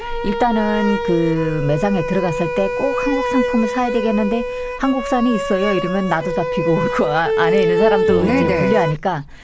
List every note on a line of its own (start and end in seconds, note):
0.00 1.35 A#4
1.35 4.80 B4
4.82 6.19 C#5
6.20 7.23 B4
7.23 8.25 A4
8.25 8.94 B4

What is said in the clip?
일단은 그 매장에 들어갔을 때 꼭 한국 상품을 사야 되겠는데 한국산이 있어요. 이러면 나도 잡히고 그 아, 안에 있는 사람도 어. 이제 불리하니까